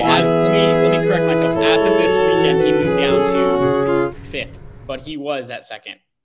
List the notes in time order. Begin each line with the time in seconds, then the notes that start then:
0.00 E3 B3 G#4 E5
1.03 E4 B4
1.55 A3 A4 C#5
1.79 G#3
2.06 F#3 F#4
2.31 E3
2.56 D#3 B4
2.82 F3 C#4 G#4
3.08 F#3 A4
3.34 F#4
3.59 C#3 G#4
3.86 F4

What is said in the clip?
why- As, let me let me correct myself. As of this weekend, he moved down to fifth, but he was at second.